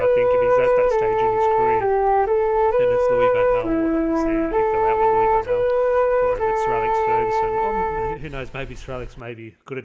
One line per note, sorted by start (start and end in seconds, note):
0.00 0.90 B4
0.90 1.80 A4
1.80 2.26 G4
2.26 2.71 A4
2.71 3.62 B4
3.63 4.52 E4
4.52 5.43 A4
5.46 6.37 B4
6.38 8.20 A4